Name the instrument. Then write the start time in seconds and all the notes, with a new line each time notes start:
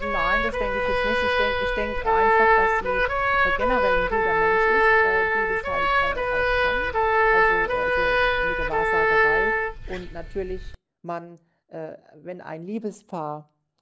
oboe
0.00 C#5
0.52 B4
2.05 A4
2.84 B4
3.08 C#5
3.59 B4
4.10 A4
5.63 C#5
6.16 B4
6.93 A4
7.68 B4
8.71 A4